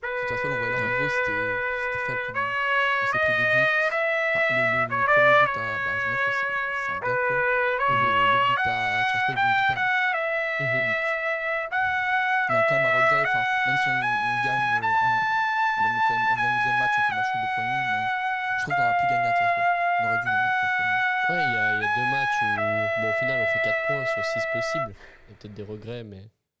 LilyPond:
\new Staff \with { instrumentName = "trumpet" } { \time 4/4 \tempo 4 = 77 b'2. cis''4 | dis''4 e''4~ e''16 cis''16 d''8 cis''4~ | cis''4 b'4 cis''4 fis''4 | g''8 fis''8 e''2 fis''4 |
e''4 fis''4 gis''4 a''4~ | a''4 gis''4 fis''2 | f''2 fis''2 | gis''4 e''2. | }